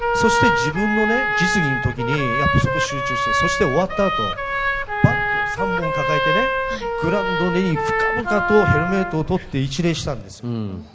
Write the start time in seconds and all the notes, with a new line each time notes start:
0.00 A#4
0.74 G#4
1.98 A#4
2.17 C#5
2.64 C5
2.87 C#5
3.89 D#5
4.36 C#5
4.87 G#4
5.57 A#4
5.81 C5
6.80 A#4
7.74 A4
8.24 F4